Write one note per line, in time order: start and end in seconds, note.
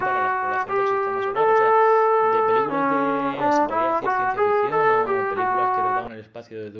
0.00 0.67 F#4
0.68 1.35 G4
1.35 2.69 A4
2.69 3.36 C#4
3.39 3.69 D4
3.69 4.03 E4
4.05 4.36 F#4
4.36 4.70 G#4
4.71 5.05 A4
5.06 5.36 G4
5.36 6.04 F#4